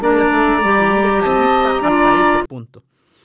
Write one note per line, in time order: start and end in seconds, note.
0.00 0.30 A#3
0.00 0.61 D4
0.00 1.22 D5
0.00 1.21 A#5
0.30 0.61 A3
0.63 1.23 G3
0.63 1.85 G4
1.21 1.80 C4
1.21 1.82 D#5
1.21 1.66 A5
1.66 2.43 A#5
1.80 2.41 D4
1.80 2.43 D5
1.86 2.46 F4